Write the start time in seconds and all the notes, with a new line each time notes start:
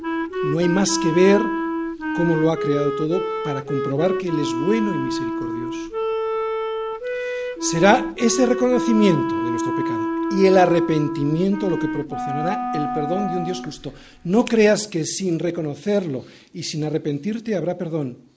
0.00 E4
0.29 F#4
0.57 D#4
0.85 E4
1.97 D#4
2.52 G#4
3.07 A4
3.65 G#4
3.95 F#4
4.23 E4
5.90 A4
7.00 B4
7.56 E4
8.15 F#4
8.68 E4
11.48 D#4
12.08 B3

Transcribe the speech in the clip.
No hay más que ver cómo lo ha creado todo para comprobar que Él es bueno y misericordioso. Será ese reconocimiento de nuestro pecado y el arrepentimiento lo que proporcionará el perdón de un Dios justo. No creas que sin reconocerlo y sin arrepentirte habrá perdón.